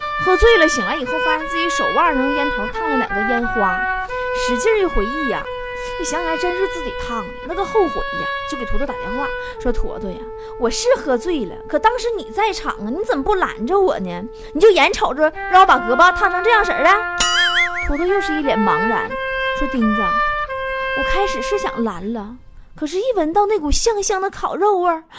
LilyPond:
\new Staff \with { instrumentName = "oboe" } { \time 4/4 \tempo 4 = 88 d''4. b'8 cis''4 b'4 | a'8 g'8 fis'4 b'4 cis''4 | b'2. cis''4~ | cis''4 b'4 a'2~ |
a'1~ | a'2~ a'8 g'8 f'4~ | f'2~ f'8 g'8 a'4 | c''4 d''4 c''2 | }